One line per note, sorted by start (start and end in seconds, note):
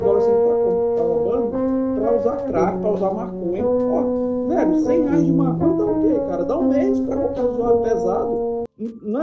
0.00 1.51 A#3
1.51 2.01 C4
2.01 2.52 C#4
2.54 3.56 F#3
3.58 4.56 B3
4.56 4.82 D#4
4.85 5.08 B3
5.08 5.59 E3
5.60 5.85 E4
5.86 6.12 D#4
6.12 6.59 C#4
6.59 7.10 C4
7.14 7.37 C#4
7.37 7.62 B3
7.64 8.66 A#3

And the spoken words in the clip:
adolescente tá, tá roubando para usar crack, para usar maconha. Ó, velho, 100 reais de maconha dá o quê, cara? Dá um mês para qualquer usuário pesado. Não